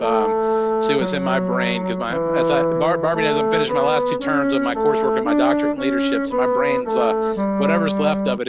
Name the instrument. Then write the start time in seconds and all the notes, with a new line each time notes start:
bassoon
0.00 A3
0.99 F#3
2.09 E3
3.13 A3
3.67 B3
4.19 C#4
4.74 A3
5.23 D4
5.76 C#4
6.30 B3
6.84 A3
7.35 G3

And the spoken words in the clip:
Um, see what's in my brain because my as I Bar- Barbie knows I'm finishing my last two terms of my coursework and my doctorate in leadership, so my brain's uh, whatever's left of it.